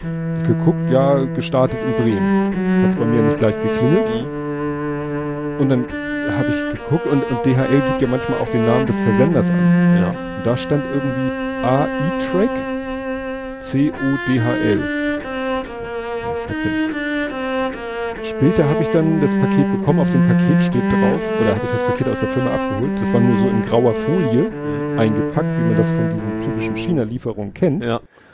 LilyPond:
\new Staff \with { instrumentName = "cello" } { \time 4/4 \tempo 4 = 71 e2 a8 g8 fis8 d8 | a4 d2 d'4 | ais4 c'8 ais8 a8 g8 f4 | c'1~ |
c'8 f'8 dis'8 d'8 c'8 ais4 dis'8 | d'8 c'8 ais8 a4 g4 f8~ | f8 g8 a8 b8 c'4 g4 | a4 d4 e4 a,4 | }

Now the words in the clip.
Ich geguckt, ja, gestartet in Bremen. Hat's bei mir nicht gleich geklingelt. Mhm. Und dann habe ich geguckt und, und DHL gibt ja manchmal auch den Namen des Versenders an. Ja. Und da stand irgendwie AI-Track C-O-D-H-L. Ich so, wer ist das denn? Später habe ich dann das Paket bekommen, auf dem Paket steht drauf, oder habe ich das Paket aus der Firma abgeholt, das war nur so in grauer Folie Mhm. eingepackt, wie man das von diesen typischen China-Lieferungen kennt. Ja.